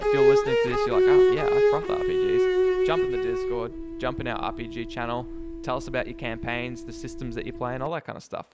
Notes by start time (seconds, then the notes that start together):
0.01 G#4
0.46 A#4
0.71 G#4
0.90 F#4
1.37 G#4
1.84 F#4
3.65 E4